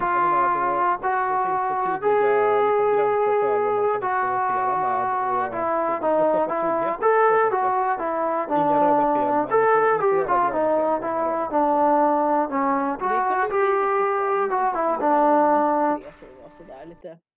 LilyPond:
\new Staff \with { instrumentName = "trombone" } { \time 4/4 \tempo 4 = 120 f'2 fis'2 | gis'1 | fis'2. e'4 | dis'4 e'4 a'4 fis'4 |
e'4 d'2 a'4 | g'8 f'8 dis'4 e'4 d'4~ | d'4 cis'4 fis'4 g'4~ | g'4 fis'8 e'8 d'2 | }